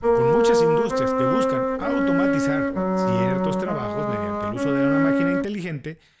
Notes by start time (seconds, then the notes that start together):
0.02 A#3
0.88 C4
1.81 C#4
2.74 F#3
3.65 G#3
4.53 C#4